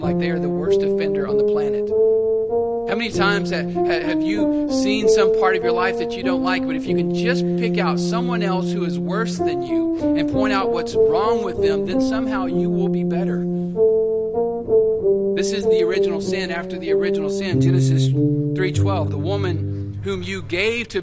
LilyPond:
\new Staff \with { instrumentName = "tuba" } { \time 4/4 \tempo 4 = 96 f4 g4 gis4 a4 | ais4 f4 f'8 dis'8 d'8 c'8 | a4 ais4 c'4 f4~ | f2. f'8 e'8 |
d'8 c'8 ais8 a8 ais8 g8 c'4 | f2 a4 ais8 a8 | g4 a8 g8 fis4 g4 | c4 d4 g,2 | }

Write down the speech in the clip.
like they are the worst offender on the planet? How many times have you seen some part of your life that you don't like, but if you can just pick out someone else who is worse than you and point out what's wrong with them, then somehow you will be better. This is the original sin after the original sin. Genesis 3:12. The woman whom you gave to